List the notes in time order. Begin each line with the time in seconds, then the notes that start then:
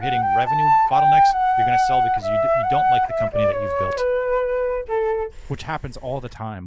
0.00 F#5
0.22 G5
0.45 A5
0.90 G5
1.32 F#5
2.22 E5
2.62 F#5
3.08 E5
3.32 D5
3.52 C#5
3.96 B4
4.87 A4